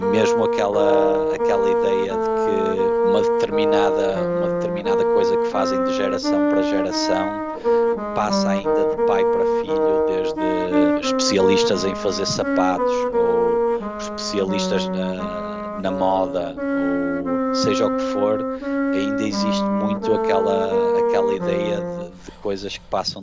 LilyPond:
\new Staff \with { instrumentName = "bassoon" } { \time 4/4 \tempo 4 = 87 ais4 dis4 ais4 a4 | ais4 dis4 f4 ais4 | c'4 d'4 dis'4 ais8 gis8 | g8 dis8 ais4 dis4 dis'8 d'8 |
c'8 ais8 gis4 cis'8 b8 ais4 | gis4 fis4 gis4 cis4 | cis'4 c'2 cis'4 | g4 a4 ais4 f4 | }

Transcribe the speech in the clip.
mesmo aquela, aquela ideia de que uma determinada, uma determinada coisa que fazem de geração para geração passa ainda de pai para filho, desde especialistas em fazer sapatos ou especialistas na, na moda ou seja o que for, ainda existe muito aquela, aquela ideia de, de, coisas que passam